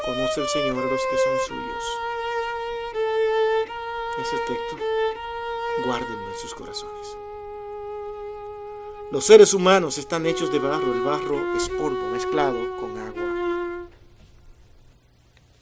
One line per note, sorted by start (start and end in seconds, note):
0.00 0.37 D#5
0.37 0.74 D5
0.75 1.48 C5
1.48 2.93 A#4
2.93 3.67 A4
3.67 4.77 A#4
4.79 5.15 A4
5.15 6.59 A#4
6.59 10.23 G#4
10.23 11.32 F#4
11.35 11.69 F4
11.69 13.14 F#4
13.14 13.87 F4